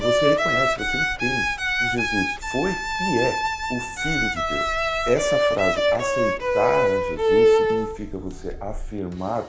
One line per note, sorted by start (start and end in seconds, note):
0.00 0.37 D5
0.37 0.77 E5
0.78 1.18 F#5
1.19 1.57 G#5
1.57 1.97 F#5
1.97 2.37 G#5
2.42 3.96 A5
3.96 4.35 F#5
4.35 5.15 E5
5.17 5.57 D5
5.57 5.76 E5
5.76 5.96 D5
5.99 6.39 C#5
6.39 7.16 B4
7.16 7.96 A4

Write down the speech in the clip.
você reconhece, você entende que Jesus foi e é o Filho de Deus. Essa frase, aceitar Jesus, significa você afirmar